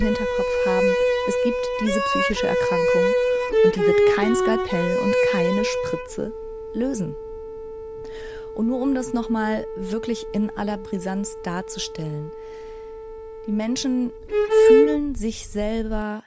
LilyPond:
\new Staff \with { instrumentName = "violin" } { \time 4/4 \tempo 4 = 128 b'1 | cis''4 b'2~ b'8 a'8 | gis'4 fis'4 b'2~ | b'4 a'2.~ |
a'1~ | a'1~ | a'1~ | a'2~ a'8 gis'8 a'4 | }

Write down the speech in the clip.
Hinterkopf haben, es gibt diese psychische Erkrankung und die wird kein Skalpell und keine Spritze lösen. Und nur um das nochmal wirklich in aller Brisanz darzustellen. Die Menschen fühlen sich selber